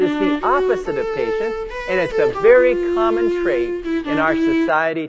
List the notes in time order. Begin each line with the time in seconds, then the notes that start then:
0.00 D4
0.41 F#4
0.85 A4
1.70 B4
2.11 A4
2.34 G4
2.55 F4
3.84 E4
4.04 D4
4.28 E4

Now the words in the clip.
is the opposite of patience, and it's a very common trait in our society